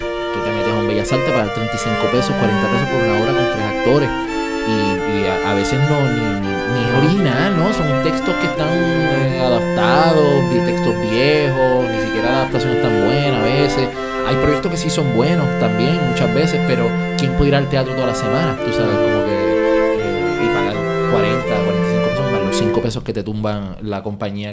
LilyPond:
<<
  \new Staff \with { instrumentName = "violin" } { \time 4/4 \tempo 4 = 84 d''4. dis''8 f''4 g''4~ | g''2 a''4 f''4~ | f''4 g''4 e''4. f''8 | g''4 a''2.~ |
a''8 g''4 f''2 e''8~ | e''8 f''2.~ f''8~ | f''4 e''4 d''4 c''4 | f''4 e''4 d''2 | }
  \new Staff \with { instrumentName = "violin" } { \time 4/4 ais'4. c''8 d''4. cis''8 | c''8 d''8 c''8 ais'8 a'2~ | a'4 g'2 c''4~ | c''1~ |
c''4 ais'8 a'4 g'4 c''8~ | c''1~ | c''2 a'2~ | a'8 b'8 c''2 b'4 | }
  \new Staff \with { instrumentName = "viola" } { \time 4/4 f'2 ais'2 | f'4 e'2 d'4~ | d'2 c'8 b8 c'8 d'8 | e'4 f'2.~ |
f'8 e'4 f'4 d'4 g'8~ | g'8 a'2.~ a'8~ | a'4 g'4 f'4 e'4 | f'4 g'4 a'4 g'8 f'8 | }
  \new Staff \with { instrumentName = "cello" } { \time 4/4 ais2~ ais8 gis8 g4 | c'2 cis'4 d'4~ | d'4 b4 c'2 | c4 f2~ f8 f'8~ |
f'8 c'4 d'4 b4 c'8~ | c'8 f2.~ f8~ | f4 c'4 d'4 a4 | d4 e4 f4 g4 | }
>>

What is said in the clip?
Tú te metes a un Bellas Artes a pagar 35 pesos, 40 pesos por una obra con tres actores. Y, y a, a veces no, ni, ni, ni es original, ¿no? Son textos que están eh, adaptados, textos viejos, ni siquiera la adaptación es tan buena a veces. Hay proyectos que sí son buenos también, muchas veces, pero ¿quién puede ir al teatro toda la semana? Tú sabes, como que... eh, y pagar 40, 45 pesos más los 5 pesos que te tumban la compañía